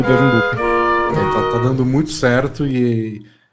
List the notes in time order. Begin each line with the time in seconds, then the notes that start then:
0.00 G#3 G#4 B4 F5
0.55 A#3 F4 A#4 D5
1.13 D#3 F#4 D#5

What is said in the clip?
o Devin Booker. É, tá, tá dando muito certo e